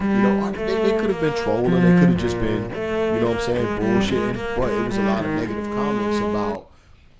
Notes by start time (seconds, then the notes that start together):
0.00 G3
0.56 A3
1.10 A#3
1.66 F3
2.15 A#2
2.74 A3
3.26 A#3
3.58 G#3
3.81 G3
4.09 G#3
4.35 A#3
4.63 G#3
4.90 G3
5.18 D#3
5.45 G#3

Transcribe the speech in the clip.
You know, they they could have been trolling. They could have just been, you know, what I'm saying, bullshitting. But it was a lot of negative comments about